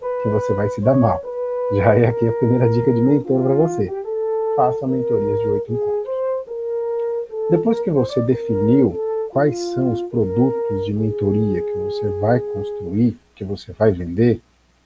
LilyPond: \new Staff \with { instrumentName = "horn" } { \time 4/4 \tempo 4 = 148 b'2 cis''4 b'4~ | b'4 ais'2. | f'4. g'8 a'2 | ais'2 gis'4 c''4 |
ais'2 a'4 ais'8 c''8 | d''8 ais'4. a'4 f'4~ | f'4 ais'2 gis'4~ | gis'1 | }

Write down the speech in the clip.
que você vai se dar mal. Já é aqui a primeira dica de mentor para você. Faça mentorias de oito encontros. Depois que você definiu quais são os produtos de mentoria que você vai construir, que você vai vender,